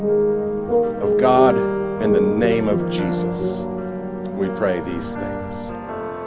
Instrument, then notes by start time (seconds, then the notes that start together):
tuba
0.00 G#3
0.68 A#3
1.00 G#3
1.34 G3
2.03 G#3
2.41 F#3
2.70 F3
3.38 F#3